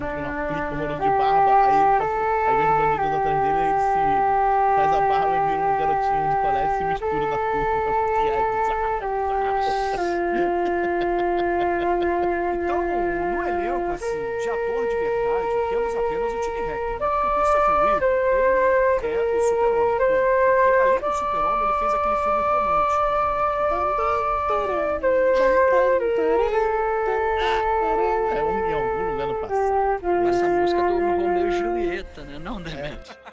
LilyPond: \new Staff \with { instrumentName = "flute" } { \time 4/4 \tempo 4 = 60 d'4 g'4 a'4 g'4~ | g'2. a'4~ | a'4 g'4 f'2~ | f'2 ais'2~ |
ais'4 d''4 c''4 ais'4 | c''4 d''2.~ | d''4 c''4 ais'8 a'4.~ | a'4. g'8 f'2 | }